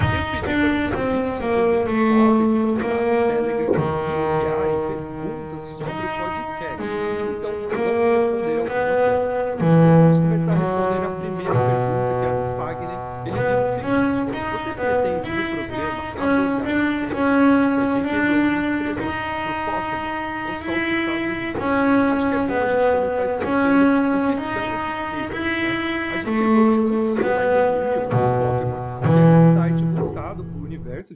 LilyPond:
\new Staff \with { instrumentName = "double bass" } { \time 4/4 \tempo 4 = 64 dis'8 d'8 c'8 ais8 a4 ais4 | dis2~ dis16 dis'4 gis8.~ | gis16 ais4 b4 e4 fis8.~ | fis16 b,2 b8 cis'8 dis'8 b16~ |
b16 e'8 dis'8 cis'8 d'8 cis'4 d'8.~ | d'16 dis'4.~ dis'16 e'4 cis'4 | b4 cis'4 dis'4 e'4 | a4 b4 b,4 e4 | }